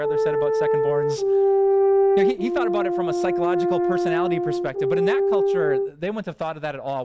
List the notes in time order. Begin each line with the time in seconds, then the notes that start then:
0.00 A4
1.17 G4
2.37 F4
4.74 G4